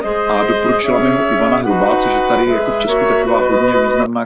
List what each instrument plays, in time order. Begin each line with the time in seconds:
0.00 bassoon G#3, clarinet G#4, oboe C5, flute D#5
0.82 bassoon C#4, oboe C#5, flute E5
1.62 bassoon D#4, clarinet F#4, oboe B4, flute F#5
2.45 bassoon G#3, clarinet G#4, flute E5
2.85 bassoon A#3, clarinet F#4, oboe C#5
3.25 bassoon B3, oboe B4, flute D#5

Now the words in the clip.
a doporučila mi ho Ivana Hrubá, což je tady jako v Česku taková hodně významná